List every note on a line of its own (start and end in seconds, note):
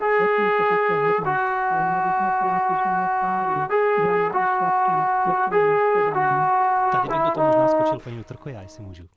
0.00 1.22 G#4
1.25 3.69 F#4
3.69 4.31 G#4
4.32 5.51 F#4
5.51 6.13 G#4
6.14 7.06 F#4
7.09 7.36 E4
7.36 7.97 D#4